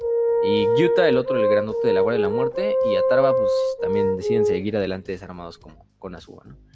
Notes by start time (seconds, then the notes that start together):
0.00 A#4
1.24 C5
1.70 A#4
2.11 G#4
2.30 A#4
2.53 C5
3.78 A#4
4.20 G#4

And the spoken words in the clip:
Y Gyuta, el otro, el granote de la Guardia de la Muerte. Y Atarva, pues también deciden seguir adelante desarmados como con Azuba, ¿no?